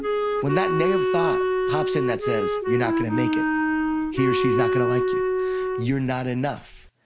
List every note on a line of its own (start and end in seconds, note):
0.00 0.43 G#4
0.46 2.18 F#4
2.18 2.62 G#4
2.62 2.83 F#4
2.83 3.04 E4
3.06 4.13 D#4
4.13 5.87 F#4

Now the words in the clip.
When that negative thought pops in that says, you're not going to make it, he or she's not going to like you, you're not enough,